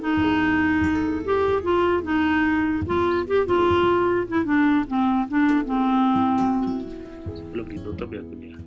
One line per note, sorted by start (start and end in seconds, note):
0.00 1.22 D#4
1.24 1.62 G4
1.62 2.03 F4
2.03 2.84 D#4
2.85 3.26 F4
3.27 3.46 G4
3.46 4.27 F4
4.28 4.44 E4
4.44 4.85 D4
4.87 5.28 C4
5.28 5.65 D4
5.65 6.86 C4